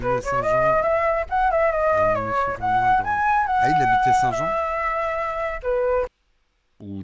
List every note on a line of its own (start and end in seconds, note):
0.01 0.23 B4
0.23 0.42 C#5
0.42 0.82 D#5
0.82 1.25 E5
1.29 1.51 F#5
1.51 1.71 E5
1.71 2.14 D#5
2.14 2.57 C#5
2.60 3.03 F#5
3.03 3.46 G#5
3.46 4.30 F#5
4.30 5.60 E5
5.63 6.06 B4